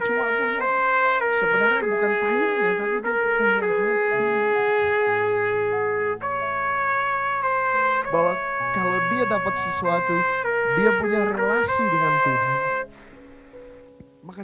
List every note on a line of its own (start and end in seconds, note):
0.00 0.60 A#4
0.60 1.20 C5
1.20 1.81 A#4
1.82 3.03 G#4
3.04 3.61 A#4
3.61 6.19 G#4
6.21 7.42 C#5
7.42 8.03 C5
8.04 9.84 C#5
9.84 10.44 C5
10.44 11.03 A#4
11.03 11.33 G#4
11.38 11.67 A#4
11.67 12.89 C5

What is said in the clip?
cuma punya sebenarnya bukan payungnya tapi dia punya hati. bahwa kalau dia dapat sesuatu, dia punya relasi dengan Tuhan. Maka